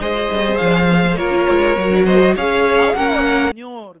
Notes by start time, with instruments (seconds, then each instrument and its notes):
0.00 cello G#3, viola G#4, violin C5 D#5
0.29 cello G3
0.57 cello F3, violin F5
1.16 cello A#3, viola F4, violin A#4 C#5
1.49 cello G#3
1.76 cello F#3, viola F#4
2.05 violin C5 D#5
2.35 cello C#4, viola G#4, violin C#5 F5
2.94 cello A#3, viola C#4, violin A#4 F#5